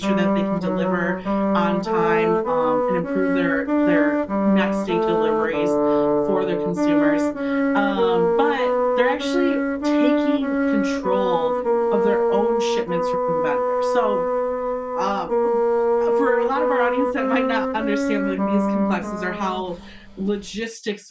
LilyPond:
\new Staff \with { instrumentName = "bassoon" } { \time 4/4 \tempo 4 = 98 g4 fis4 g4 a4 | b4 cis'4 d'4 g4 | a4 d2 d'4 | cis'4 ais4 b4 cis'4 |
d'4 cis'4 b4 ais4~ | ais4 b2.~ | b4 ais2 b4 | c'4 cis'4 g4 gis4 | }